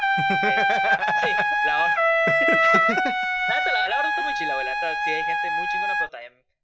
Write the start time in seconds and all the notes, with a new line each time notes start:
0.00 G5
0.99 G#5
1.96 E5
2.91 F#5
3.89 G#5